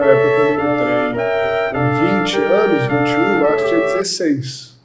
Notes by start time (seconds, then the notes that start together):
0.00 A3 A4 C#5 E5
0.57 D4 D5 F5
1.12 C#4 A#4 E5 G5
1.73 D4 A4 D5 F5
2.31 G3 A#4 G5
2.89 D4 A4 F5
3.44 A3 C#5 E5
3.60 G4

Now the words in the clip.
época quando eu entrei com 20 anos, 21, o Marcos tinha 16,